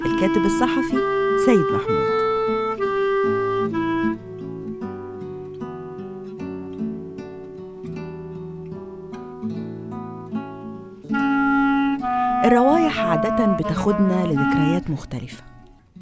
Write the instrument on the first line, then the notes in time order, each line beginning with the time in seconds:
clarinet
0.00 E4
0.93 G4
1.84 A4
2.78 G4
3.70 E4
4.15 F#4
11.10 C#4
11.99 B3
12.95 A3
13.61 G#3
13.74 F#3
13.86 G#3
14.33 C#4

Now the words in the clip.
الكاتب الصحفي سيد محمود. الروايح عادة بتاخدنا لذكريات مختلفة